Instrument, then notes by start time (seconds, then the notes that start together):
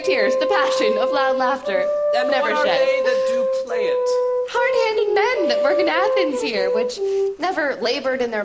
horn
0.00 C5
1.61 D5
2.46 C5
3.67 B4
4.52 C5
4.90 G#4
5.33 D5
5.92 C5
6.31 B4
6.40 A4
6.53 B4
6.96 G4